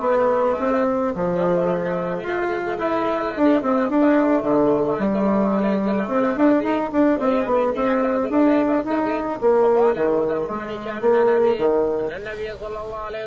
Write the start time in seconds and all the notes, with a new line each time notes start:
0.00 B3
0.59 C4
1.15 F3
2.22 F4
2.78 E4
3.36 D4
3.62 C4
3.89 D4
4.42 D3
4.98 G3
6.08 C4
6.36 D4
6.63 D#4
6.92 D4
7.19 C4
7.45 B3
7.75 C4
8.29 D4
8.84 D#4
9.41 A#3
9.95 D#3
10.49 G#3
11.01 A#3
11.57 D#3